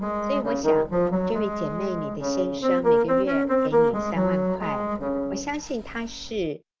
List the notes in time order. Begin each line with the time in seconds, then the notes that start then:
0.00 G#3
0.43 C#3
0.63 D#3
0.91 F3
1.10 F#3
1.32 G#3
2.18 C#3
2.60 C4
2.83 A#3
3.07 C4
3.25 C#4
3.48 C4
3.71 A#3
3.92 G#3
4.15 F#3
4.58 G#3
4.98 C#3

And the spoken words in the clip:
所以我想，这位姐妹，你的先生每个月给你三万块。我相信他是